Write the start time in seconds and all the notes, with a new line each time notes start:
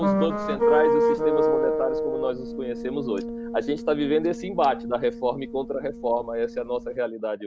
0.00 G3
0.27 G#3
0.59 A#3
1.17 D#3
2.32 A#3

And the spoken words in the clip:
os bancos centrais e os sistemas monetários como nós os conhecemos hoje. A gente está vivendo esse embate da reforma e contra-reforma, essa é a nossa realidade